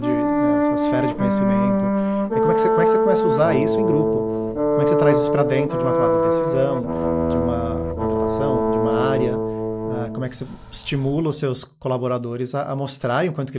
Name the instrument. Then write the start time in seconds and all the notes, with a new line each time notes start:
bassoon
0.00 D4
1.17 G3
2.28 A3
3.41 A2
4.54 D3
5.68 E3
6.81 E2
7.96 A2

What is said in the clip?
de, né, a sua esfera de conhecimento? E como é que você, como é que você começa a usar isso em grupo? Como é que você traz isso para dentro de uma tomada de decisão, de uma contratação, de uma área? Uh, como é que você estimula os seus colaboradores a, a mostrarem o quanto que